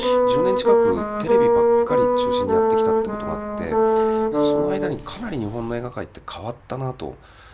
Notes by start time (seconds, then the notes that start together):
0.00 B3
0.63 A#3
0.94 G#3
1.26 A#3
1.86 B3
2.46 A3
3.06 G#3
3.70 A3
4.31 D3